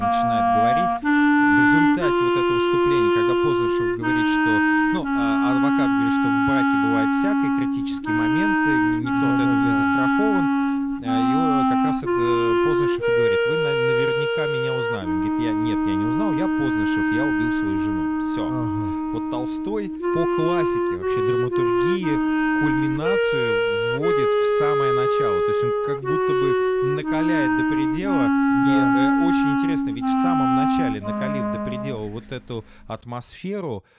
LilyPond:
\new Staff \with { instrumentName = "clarinet" } { \time 4/4 \tempo 4 = 60 ais4 d'4 f'2 | dis'4 cis'2. | dis'4 cis'2 c'4 | f'4 ais'2 dis'4~ |
dis'1 | f'4 fis'8 f'8 dis'4 ais'4 | gis'2 fis'4 dis'4 | cis'2 c'4 gis4 | }